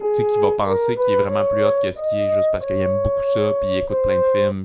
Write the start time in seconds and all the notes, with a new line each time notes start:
0.00 G#4
0.66 A#4
0.96 B4
1.26 C#5
1.95 D#5
2.60 C#5
3.89 C5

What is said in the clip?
sais, qui va penser qu'il est vraiment plus hot que ce qu'il est juste parce qu'il aime beaucoup ça. Puis il écoute plein de films.